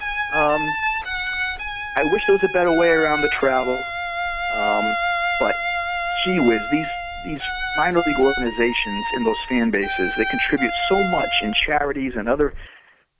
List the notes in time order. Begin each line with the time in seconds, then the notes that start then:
0.00 G#5
0.49 A5
1.05 F#5
1.58 G#5
2.66 F#5
3.40 F5
7.39 F#5
7.96 F5
8.22 F#5
8.45 A#5
9.81 G5
10.56 F5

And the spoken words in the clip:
Um, I wish there was a better way around the travel, um, but gee whiz, these these minor league organizations and those fan bases they contribute so much in charities and other